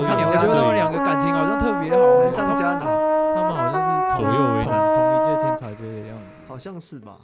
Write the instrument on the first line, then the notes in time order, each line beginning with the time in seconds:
trombone
0.00 E4
0.46 D#4
0.94 C#4
1.87 B3
2.37 C#4
2.83 D#4
3.54 E4
3.73 F#4
4.20 C#4
4.67 D#4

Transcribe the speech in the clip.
我觉得他们两个感情好像特别好。难上加难，他们好像是左右为难，同一届天才杯的样子，好像是吧？